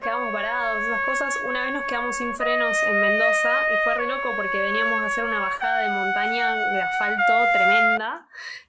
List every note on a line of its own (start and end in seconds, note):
0.02 2.39 C#5
2.39 3.98 D#5
3.98 5.58 C#5
5.60 7.17 F#5
7.17 7.97 F5